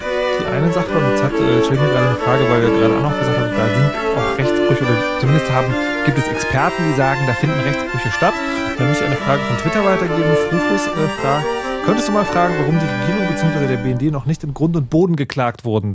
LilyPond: <<
  \new Staff \with { instrumentName = "violin" } { \time 4/4 \tempo 4 = 137 d''4. cis''8 b'4 a'4 | d''4 cis''4 a'4 d''4 | e''4. f''8 d''4 g''4 | dis''4 f''4 g''8 gis''8 ais''4 |
a''4 g''4 a''4. g''8 | f''4 e''2 d''4 | a''4 ais''2 a''4~ | a''4 g''2. | }
  \new Staff \with { instrumentName = "viola" } { \time 4/4 b'4 a'4 g'4 e'4 | fis'8 gis'8 a'4 e'4 a'4 | b'4 a'8 g'8 f'4 d''4 | c''4. ais'4. c''4~ |
c''2~ c''8 d''8 e''4 | d''2 cis''4 a'4 | d''4. c''8 d''2~ | d''8 c''8 b'2. | }
  \new Staff \with { instrumentName = "cello" } { \time 4/4 fis'4. e'8 d'4 cis'4 | d'4 e'4 cis'4 d'4~ | d'4 cis'4 d'2 | g'4 f'4 dis'8 f'8 g'4 |
f'4 e'4 f'4 e'4 | a'4 ais'4 a'8 g'8 f'4~ | f'4 g'2. | fis'4 d'2. | }
  \new Staff \with { instrumentName = "bassoon" } { \time 4/4 b4 fis4 g4 a4 | b4 a4 g4 fis4 | g4 a4 d4 b4 | c'4 d'4 dis'4 e'4 |
f'4 c'4 f'4 cis'4 | d'4 g4 a4 d4 | d'4 g8 a8 ais8 c'8 d'4 | d4 g2. | }
>>